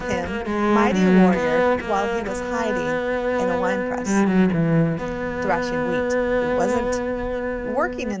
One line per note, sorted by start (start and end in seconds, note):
0.00 0.23 B3
0.26 0.45 A#3
0.45 0.90 G#3
0.91 1.33 F#3
1.33 1.78 B3
1.80 2.25 A#3
2.27 4.05 B3
4.05 4.27 G3
4.27 4.49 F#3
4.53 4.97 E3
4.97 8.13 B3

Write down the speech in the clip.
him mighty warrior while he was hiding in a wine press, threshing wheat. He wasn't working in